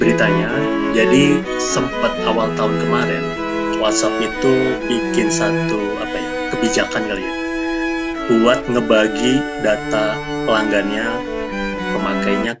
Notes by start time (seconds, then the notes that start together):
0.00 E3 E4 G#4 B4
0.24 D4 F#4
0.48 A3 C#4 E4 C#5
0.72 G#3
0.96 F#3 F#4 A4
1.19 E4 G#4
1.43 B3 D#4 F#4 D#5
1.68 A3 C#4
1.90 G#3 B3 B4
2.16 F#3 A4
2.38 E3 G#4 E5
3.35 G#3 E4 B4
3.85 A3 C#5 F#5
4.32 B3 D#4 B4
4.56 A3
4.80 G#3 E4 G#5
5.02 F#3
5.28 E3
5.75 B3 D#4 F#5
7.19 E4 G#5
8.14 C#4 A4 E5
8.63 D4 F#5
9.61 D3
10.56 D4
10.78 C#4
11.01 B3 B4
11.25 A3
11.50 G3 G5
11.78 F#3 F#5
11.98 G3 C#4 E5
12.25 B3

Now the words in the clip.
beritanya, jadi sempat awal tahun kemarin WhatsApp itu bikin satu apa ya kebijakan kali ya buat ngebagi data pelanggannya pemakainya